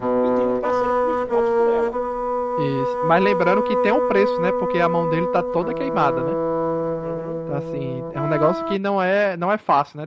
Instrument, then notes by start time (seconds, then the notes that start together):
bassoon
0.00 B2
0.62 B3
1.29 A#3
1.91 B3
5.59 E3
8.13 E4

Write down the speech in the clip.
Pedindo para serem purificados por ela. Isso. Mas lembrando que tem um preço, né? Porque a mão dele tá toda queimada, né? Uhum. Então, assim, é um negócio que não é, não é fácil, né?